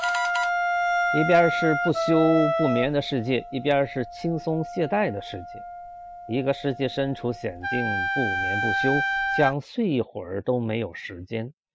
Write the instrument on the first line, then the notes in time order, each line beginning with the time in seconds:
clarinet
0.00 F5
1.93 E5
2.87 F5
7.62 G5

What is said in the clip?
一边是不休不眠的世界，一边是轻松懈怠的世界。一个世界身处险境，不眠不休，想睡一会儿都没有时间。